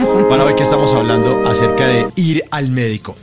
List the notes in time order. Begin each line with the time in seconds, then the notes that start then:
0.00 G#3 C4 D#4 G#4
1.03 G3 A#3 D#5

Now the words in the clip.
Para hoy que estamos hablando acerca de ir al médico.